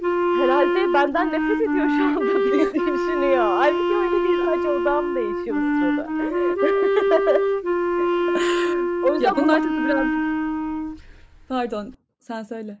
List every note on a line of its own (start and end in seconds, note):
0.00 1.09 F4
1.11 1.62 D#4
1.62 2.17 D4
2.17 2.71 G4
2.75 5.48 F4
5.48 6.02 D4
6.03 6.30 D#4
6.30 6.55 F4
6.55 7.62 G4
7.62 9.26 F4
9.30 10.94 D#4